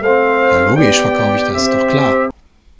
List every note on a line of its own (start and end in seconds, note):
0.00 0.76 A3
0.00 0.76 C5
0.00 0.75 F5
0.06 0.77 C4
0.75 1.54 B3
0.75 2.29 G4
0.75 1.52 D5
0.75 1.51 G5
1.53 2.31 C4
1.53 2.30 C5
1.53 2.29 E5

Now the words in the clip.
Ja, logisch verkaufe ich das, doch klar.